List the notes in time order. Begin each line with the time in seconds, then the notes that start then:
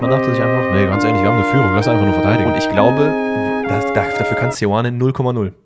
0.00 C4 G4 C5 D#5
0.91 D4 F4 A#4 F5
1.80 D#4 G5
2.74 C4 G#4 G#5
3.63 C#4 F5
4.11 D#4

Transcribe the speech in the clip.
Man dachte sich einfach, nee, ganz ehrlich, wir haben eine Führung, lass einfach nur verteidigen. Und ich glaube, das, da, dafür kann Seoane 0,0.